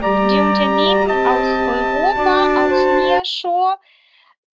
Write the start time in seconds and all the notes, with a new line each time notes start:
0.00 G3 G4 D5 A#5
1.06 C4 D#5 A5
2.15 D4 F#4 D5
2.69 C5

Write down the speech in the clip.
die Unternehmen aus Europa, aus Nearshore,